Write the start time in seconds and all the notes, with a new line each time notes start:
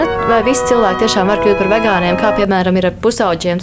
0.00 A#3 F#4 C#5 F#5
0.17 E5
0.41 B3 B4 D#5
0.85 B2
1.22 E3 E4 G#5
1.63 E4
1.85 C#5
2.03 C4 D#4 D#5